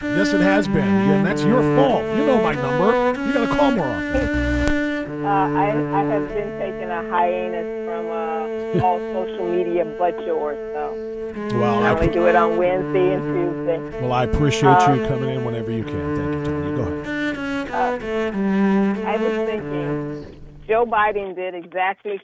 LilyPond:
\new Staff \with { instrumentName = "cello" } { \time 4/4 \tempo 4 = 95 d'4 g4 d4 a4 | b4 cis'4 d'2 | d2 a2~ | a1~ |
a2 gis4 a4 | d2 a2~ | a4 d2 d'8 cis'8 | b8 a8 g4 a4 d4 | }